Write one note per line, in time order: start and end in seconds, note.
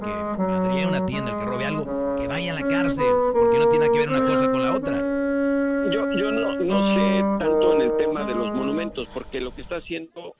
0.00 0.36 G#3
0.36 1.10 F#3
1.11 1.83 G#3
1.83 2.57 C#3
2.57 2.94 C#4
2.97 3.32 B3
3.32 4.06 A#3
4.07 4.81 C4
4.81 6.66 C#4
6.69 7.40 G3
7.40 8.14 D#3
8.16 8.90 G#3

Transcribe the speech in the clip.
que madree una tienda, el que robe algo, que vaya a la cárcel, porque no tiene nada que ver una Bueno. cosa con la otra. Yo, yo no, no sé tanto en el tema de los monumentos, porque lo que está haciendo